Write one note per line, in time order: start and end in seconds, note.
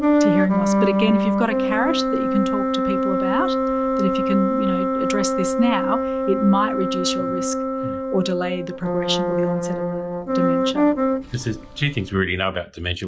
0.00 0.48 D4
0.48 1.45 G3
1.47 8.79 C4
8.82 10.25 F3
10.25 10.74 C4
10.74 10.95 D4
10.95 11.19 C4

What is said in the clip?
to hearing loss but again if you've got a carrot that you can talk to people about that if you can, you know, address this now, it might reduce your risk mm. or delay the progression or the onset of a dementia. Because there's two things we really know about dementia.